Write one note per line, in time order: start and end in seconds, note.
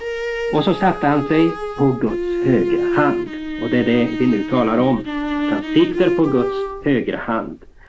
0.00 0.56 A#4
0.56 2.05 G#4
2.08 3.26 F4
3.26 5.04 D#4
5.05 5.62 D4
5.62 5.92 D#4
5.93 6.23 F4
6.23 6.83 G4